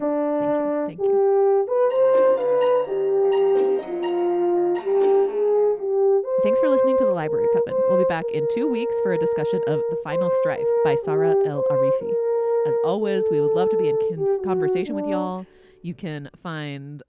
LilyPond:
\new Staff \with { instrumentName = "horn" } { \time 4/4 \tempo 4 = 125 d'2 g'4. b'8 | c''4 b'4 g'2 | f'2 g'4 gis'4 | g'4 c''2 ais'4 |
c''4 ais'2.~ | ais'4 c''4 ais'4 g'4 | c''4 ais'2 a'4~ | a'4. g'8 fis'4 d'4 | }